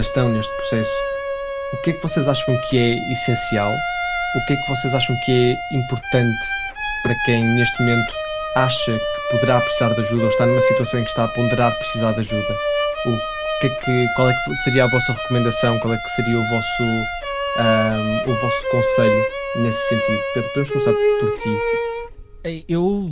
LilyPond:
\new Staff \with { instrumentName = "violin" } { \time 4/4 \tempo 4 = 87 cis''2. dis''4 | f''1~ | f''8. g''4 gis''4 g''8 f''8 dis''16~ | dis''8. d''2 c''4 dis''16~ |
dis''4.~ dis''16 d''4 dis''4~ dis''16 | f''4 fis''4 dis''4 f''4~ | f''4 cis''4 dis''8 cis''8 c''4 | cis''2 gis'4 ais'4 | }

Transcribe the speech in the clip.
estão neste processo, o que é que vocês acham que é essencial? O que é que vocês acham que é importante para quem neste momento acha que poderá precisar de ajuda ou está numa situação em que está a ponderar precisar de ajuda? O que é que, qual é que seria a vossa recomendação? Qual é que seria o vosso, um, o vosso conselho nesse sentido. Pedro, podemos começar por ti. Eu